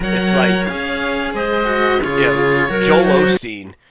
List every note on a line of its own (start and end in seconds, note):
0.00 0.67 F#3
0.00 0.65 A#4
0.00 1.35 C#5
0.00 0.65 F#5
0.65 1.33 C#4
0.65 1.65 G#4
0.65 1.33 F5
1.33 2.01 G#3
1.33 2.02 C5
1.33 2.02 D#5
1.65 1.99 F#4
2.02 2.68 C#3
2.02 2.69 F4
2.02 2.69 G#4
2.02 3.37 C#5
2.68 3.36 F#3
2.68 3.36 F#4
2.68 3.02 A#4
3.02 3.36 C5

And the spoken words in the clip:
It's like you know Joel Osteen